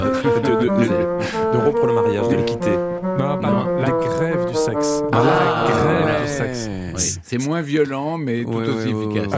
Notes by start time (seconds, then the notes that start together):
0.00 C4
0.23 A#3
0.41 A3
0.66 G3
0.86 F3
1.32 A3
1.71 A#3
2.17 A#2
2.59 F3
3.01 F#3
3.43 G3
3.63 F3
3.84 E3
4.30 F3
4.51 D#3
4.72 D3
5.13 D#3
5.58 A#2